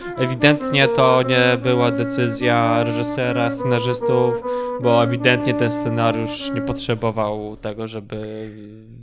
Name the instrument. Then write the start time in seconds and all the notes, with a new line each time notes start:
bassoon
0.00 F4
0.14 E4
0.39 D4
0.58 C4
0.79 A#3
1.20 C4
1.59 C#4
2.39 D4
3.21 C#4
3.56 B3
3.99 A#3
4.40 B3
4.79 C#4
5.18 D4
6.38 C#4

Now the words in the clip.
ewidentnie to nie była decyzja reżysera, scenarzystów, bo ewidentnie ten scenariusz nie potrzebował tego, żeby